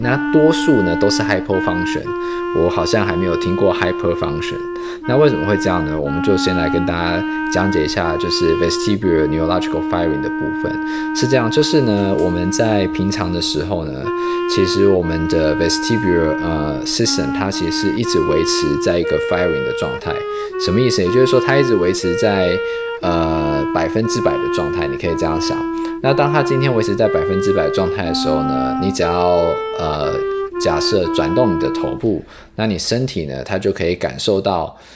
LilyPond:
\new Staff \with { instrumentName = "clarinet" } { \time 4/4 \tempo 4 = 60 d'4. dis'8 f'2~ | f'4 dis'4 cis'4 dis'4 | f'4 dis'2.~ | dis'2 f'4 dis'4~ |
dis'4 cis'8 dis'8 f'4 ais'4 | gis'8 fis'8 f'4 ais'4 e'4 | f'4 e'4 f'4 g'4 | c'4 a'4 g'8 f'8 e'4 | }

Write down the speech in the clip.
那多数呢都是 hypofunction，我好像还没有听过 hyperfunction。那为什么会这样呢？我们就先来跟大家讲解一下，就是 vestibular neurological firing 的部分 是这样。就是呢，我们在平常的时候呢，其实我们的 vestibular 呃 system 它其实是一直维持在一个 firing 的状态。什么意思？也就是说，它一直维持在。呃，百分之百的状态，你可以这样想。那当它今天维持在百分之百状态的时候呢，你只要呃假设转动你的头部，那你身体呢，它就可以感受到，